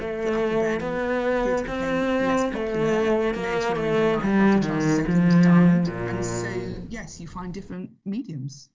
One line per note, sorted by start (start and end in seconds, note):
0.00 0.80 A3
0.80 1.64 B3
1.67 2.52 C4
2.53 3.34 A3
3.34 3.76 A#3
3.76 4.18 A3
4.23 4.61 G3
4.61 5.03 D#3
5.07 5.86 F3
5.86 6.70 A#2